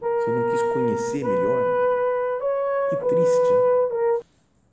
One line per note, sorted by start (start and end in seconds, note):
0.01 1.21 A#4
1.21 2.40 B4
2.40 3.00 C#5
3.02 3.90 B4
3.90 4.20 A#4